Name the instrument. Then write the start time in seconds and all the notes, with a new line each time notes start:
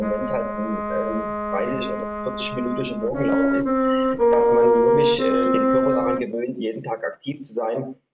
bassoon
0.00 G#3
3.12 C#4
3.64 C4
4.18 A#3
5.17 C4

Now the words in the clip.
Und wenn es halt ein, ein 30 oder 40 minütischer Morgenlauf ist, dass man wirklich äh, den Körper daran gewöhnt, jeden Tag aktiv zu sein.